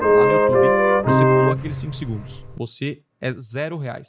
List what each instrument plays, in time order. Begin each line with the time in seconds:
0.00 tuba G#3, trombone D#4, horn G#4, trumpet C5
0.27 horn C5
0.51 tuba G3, trombone F4, trumpet D5
0.77 horn B4
1.03 tuba C3, trombone D#4, horn G4, trumpet C5